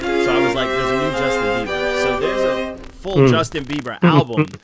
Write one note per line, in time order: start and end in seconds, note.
0.00 0.54 C#4
0.00 0.55 F4
0.00 0.29 G#4
0.00 0.54 F5
0.29 0.56 A#4
0.54 1.64 C4
0.54 1.11 G4
0.54 1.66 C5
0.54 1.10 E5
1.12 1.66 G#4
1.12 1.65 F5
1.64 2.19 B3
1.64 2.76 G4
1.64 2.20 D5
1.64 2.20 G5
2.19 2.74 C4
2.19 2.75 C5
2.19 2.77 D#5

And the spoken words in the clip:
So I was like, there's a new Justin Bieber. So there's a full mm. Justin Bieber album